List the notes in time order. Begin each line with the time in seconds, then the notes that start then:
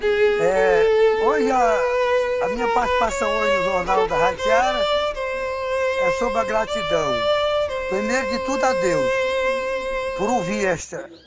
0.01 G#4
0.54 A4
1.53 B4
2.55 A#4
2.81 B4
3.08 C#5
3.86 B4
3.95 A4
4.09 B4
4.38 C5
4.62 D5
5.14 C5
6.67 D5
7.68 C5